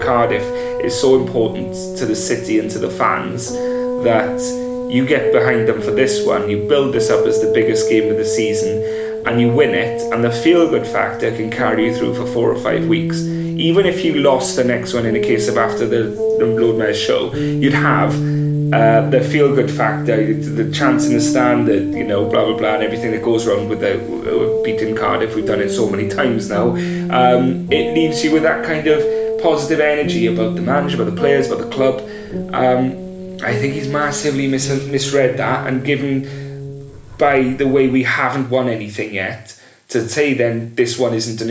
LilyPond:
\new Staff \with { instrumentName = "tuba" } { \time 4/4 \tempo 4 = 52 b4 fis2 b4~ | b8 a8 gis4 a2 | ais2 b4 e4 | fis4 gis4 a4 d4~ |
d2 d'4 ais4~ | ais4 a4 g4 f4 | ais4 a4 f4 ais8 gis8 | fis4 gis4 cis2 | }